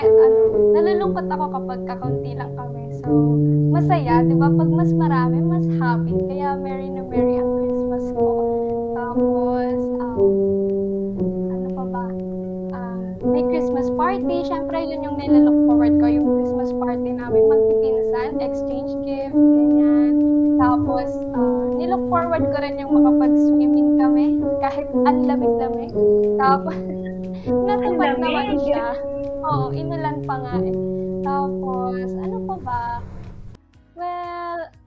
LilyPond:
\new Staff \with { instrumentName = "tuba" } { \time 4/4 \tempo 4 = 59 a8 gis8 fis4 cis4 d4 | e2 fis4 b4 | ais4 b4 g4 fis4~ | fis4 b4 cis'4 d'4 |
b4 a4 cis'4 d'4~ | d'8 cis'8 b4 cis'8 d'4. | cis'8 b8 ais8 gis8 fis4 b4 | cis'4 cis4 fis2 | }